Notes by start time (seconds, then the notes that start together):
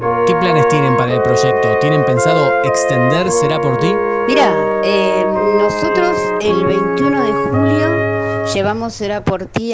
0.00 A#3 F4 A#4 C#5
1.07 A3 F#4 C5 D#5
2.15 F4 F5
2.65 D#5
3.22 A#3 A#4 C#5
3.75 G#3
4.28 G3 D#4
5.34 G#3 G#4 C5
5.91 F#3
6.46 F3 C#4 C#5
6.98 C#3
7.51 G#2 D#5